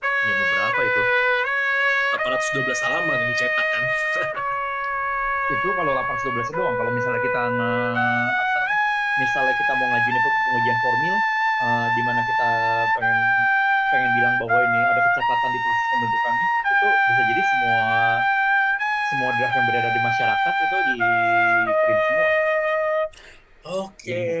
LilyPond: \new Staff \with { instrumentName = "trumpet" } { \time 4/4 \tempo 4 = 83 cis''4 b'4 cis''4 dis''4~ | dis''2 cis''2~ | cis''4 b'2 fis''4 | gis''2 a''2~ |
a''2 g''2 | f''4 ais''2 g''4~ | g''2 gis''4 g''4~ | g''4 f''4 dis''2 | }